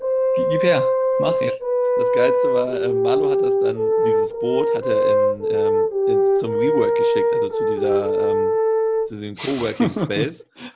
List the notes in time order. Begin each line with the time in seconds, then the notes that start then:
0.00 C5
1.60 B4
2.68 G4
3.75 A4
4.30 A#4
4.81 C5
5.39 A4
5.90 G4
6.43 A#4
7.50 A4
7.77 G4
8.02 A4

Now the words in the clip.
Gib her. Mach ich. Das Geilste war, äh, Marlo hat das dann, dieses Boot hat er in, ähm, ins, zum WeWork geschickt, also zu dieser, ähm, zu diesem Coworking Space.